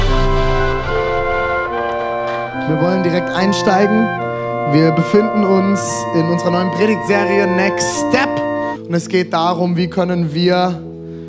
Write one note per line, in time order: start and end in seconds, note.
0.00 0.87 C3
0.00 0.83 G4
0.00 0.85 C5
0.07 0.86 E4
0.85 1.68 A3
0.85 2.51 F4
0.85 1.68 C5
0.85 1.68 F5
1.68 2.51 A#3
1.68 2.52 D5
1.68 3.36 G5
2.51 3.36 C4
2.51 3.34 E4
2.51 4.19 C5
3.34 4.16 F3
3.34 8.76 F4
3.34 3.78 A5
3.79 4.18 G5
4.16 7.08 A#3
4.16 7.09 D5
4.16 5.85 F5
5.86 7.10 A#5
7.09 7.94 F4
7.09 7.93 C5
7.09 7.93 A5
7.93 8.76 D4
7.93 8.76 D5
7.93 8.76 A#5